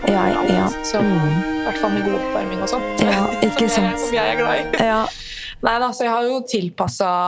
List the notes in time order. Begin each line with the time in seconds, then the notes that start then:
0.00 D4 F4 A#4 F5
0.69 D#4 G5
1.74 D4
2.05 C4 C5
2.42 A#3
2.75 G#3 F5
3.43 A#3 D4 A#4
4.13 D#3 A#3 G5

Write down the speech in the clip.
Ja, ja. Så Mm. i hvert fall med god oppvarming og sånn. Ja, som, som jeg er glad i. Ja, Nei da, så jeg har jo tilpassa